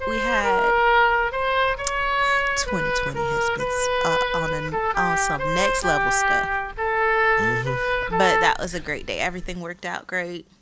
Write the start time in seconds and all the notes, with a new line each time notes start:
0.00 C5
0.43 A#4
1.32 C5
1.77 C#5
2.66 B4
3.14 A#4
3.58 B4
4.71 A4
4.94 G4
5.38 C5
5.82 G4
6.77 A4
7.65 B4
8.11 A4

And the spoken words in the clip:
we had 2020 has been uh, on a on some next level stuff. hmm But that was a great day. Everything worked out great.